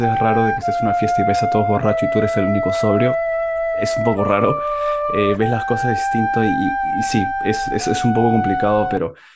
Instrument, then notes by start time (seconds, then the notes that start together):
flute
0.00 G5
0.61 F5
1.79 E5
4.16 D5
5.38 G5
7.78 F#5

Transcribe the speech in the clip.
es raro de que estés en una fiesta y ves a todos borrachos y tú eres el único sobrio. Es un poco raro. Eh, ves las cosas distinto y, sí, es, es, es un poco complicado, pero